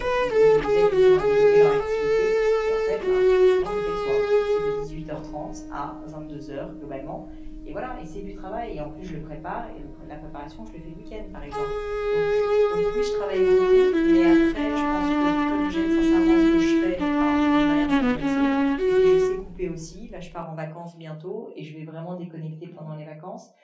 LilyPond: \new Staff \with { instrumentName = "viola" } { \time 4/4 \tempo 4 = 99 b'8 a'8 gis'8 fis'8 gis'4 a'4~ | a'4 fis'4 gis'2 | dis'1~ | dis'1~ |
dis'2. gis'4~ | gis'2 fis'4 e'4 | d'2 e'2 | d'4. cis'16 b16 cis'4 fis'4 | }